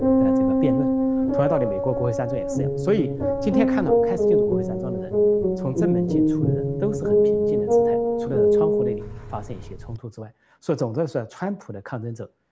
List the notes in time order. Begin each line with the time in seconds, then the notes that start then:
0.00 C4
1.28 C#4
2.56 C#3
3.20 C#4
3.51 C4
3.88 A#3
4.17 G#3
4.49 F#3
5.11 G#3
5.41 F#3
5.76 F3
6.10 D#3
6.42 C#3
7.03 G#3
7.67 A#3
8.32 G#3